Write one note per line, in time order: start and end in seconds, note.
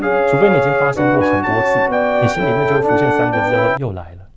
0.00 0.94 C#4
0.00 0.96 G#4
0.00 0.95 C#5
0.00 0.96 F5
0.95 1.43 D4
0.95 2.38 F#4
0.95 1.42 B4
0.95 1.20 F#5
1.20 1.43 G#5
1.43 1.88 C#4
1.43 1.91 C#5
1.43 1.90 A5
1.88 2.35 B3
1.88 2.35 D5
1.88 2.85 G5
2.35 2.85 C#4
2.35 2.81 E4
2.35 3.29 A4
2.81 3.52 D4
2.81 3.32 D4
2.81 3.32 F#5
3.31 3.56 B3
3.31 3.77 B4
3.31 3.77 G5
3.55 3.77 C#4
3.55 3.77 E4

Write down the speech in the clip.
除非你已经发生过很多次了，你心里面就会浮现三个字，叫做又来了，